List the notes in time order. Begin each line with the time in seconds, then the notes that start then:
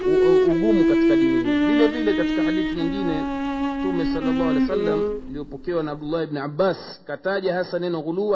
0.00 F#4
0.50 E4
1.44 D4
1.91 D#4
2.77 C#4
4.20 C4
4.68 G#3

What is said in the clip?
ugumu katika dini hii. Vile vile katika hadithi nyingine mtume sala llahu alehi wa sallam iliyopokewa na abdullah ibni abbas kataja hasa neno ghuluu